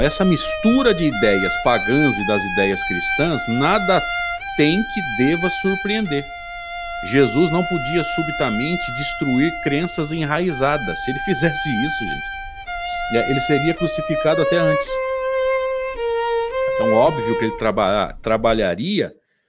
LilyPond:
\new Staff \with { instrumentName = "violin" } { \time 4/4 \tempo 4 = 109 dis''2 f''4 g''4 | gis''4 g''4 f''2 | g''2. f''4~ | f''1~ |
f''2. g''4~ | g''2. f''4~ | f''4 dis''4 cis''4 c''4~ | c''4 ais'4 c''4 ais'4 | }